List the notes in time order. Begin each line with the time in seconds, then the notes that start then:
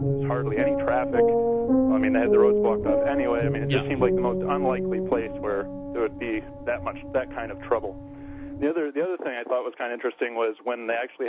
0.00 C#3
0.56 C#4
1.13 A#3
1.67 C4
2.24 G#3
2.85 C#4
3.40 C#3
3.99 F#3
5.11 C#4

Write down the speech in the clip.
There's hardly any traffic. I mean, they had the roads blocked off anyway. I mean, it yeah. just seemed like the most unlikely place where there would be that much that kind of trouble. The other the other thing I thought was kind of interesting was when they actually